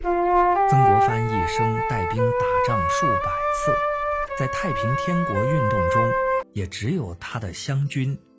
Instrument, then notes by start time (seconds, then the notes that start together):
flute
0.03 F4
0.55 G4
1.08 A4
2.17 B4
2.68 C#5
3.19 D5
4.29 C#5
5.35 C5